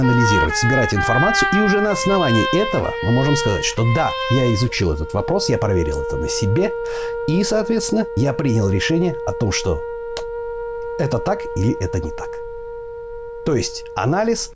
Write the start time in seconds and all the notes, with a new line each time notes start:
0.02 A#4
0.48 G#4
0.95 G4
1.88 C5
2.82 A#4
3.76 C5
4.67 A#4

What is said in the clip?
анализировать, собирать информацию, и уже на основании этого мы можем сказать, что да, я изучил этот вопрос, я проверил это на себе, и, соответственно, я принял решение о том, что это так или это не так. То есть анализ–